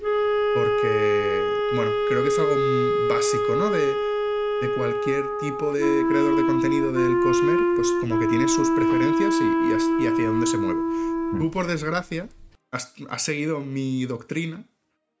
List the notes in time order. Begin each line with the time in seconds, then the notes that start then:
0.00 G#4
5.78 E4
6.92 F4
8.07 E4